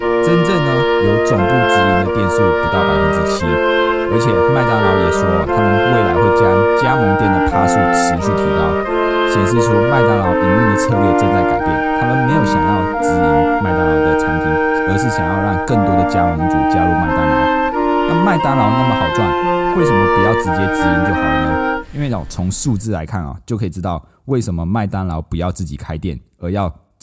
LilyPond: <<
  \new Staff \with { instrumentName = "flute" } { \time 4/4 \tempo 4 = 88 d''4. dis''8 f''4 d''4 | dis''4 c''4 d''4. dis''8 | f''4 d''4 g''4 f''4 | dis''2 d''4 c''4 |
f''4 g''4 ais''4 f''4 | g''2. f''4 | g''4 a''4 ais''2 | a''4 ais''4 g''2 | }
  \new Staff \with { instrumentName = "oboe" } { \time 4/4 ais'2 c''4 ais'4~ | ais'4 c''4 ais'2 | c''4 ais'2 a'4 | ais'4 c''4 ais'4 a'4 |
ais'1~ | ais'1~ | ais'4 c''4 ais'4 c''4~ | c''4 d''4 ais'4 dis''8 ais'8 | }
  \new Staff \with { instrumentName = "clarinet" } { \time 4/4 f'1 | g'4 f'2 g'4 | f'2 dis'8 d'8 c'4 | g'4 f'2 dis'4 |
f'4 dis'2 d'4 | dis'2. ais4 | dis'2 f'4 c'4 | f'2 dis'2 | }
  \new Staff \with { instrumentName = "bassoon" } { \time 4/4 ais,4 ais4 a4 ais4 | g4 a4 ais4 a8 g8 | a4 ais4 dis4 f4 | g4 a4 ais4 c'4 |
d'4 dis'4 g8 gis8 ais4 | dis2 dis'4 d'4 | dis'4 c'4 d'4 e'4 | f'8 f8 ais4 dis'8 d'8 c'4 | }
>>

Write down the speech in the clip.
真正呢有总部直营的店数不到百分之七。而且麦当劳也说，他们未来会将加盟店的趴数持续提高。显示出麦当劳营运的策略正在改变，他们没有想要直营麦当劳的餐厅，而是想要让更多的加盟主加入麦当劳。那麦当劳那么好赚，为什么不要直接直营就好了呢？因为哦，从数字来看啊，就可以知道为什么麦当劳不要自己开店，而要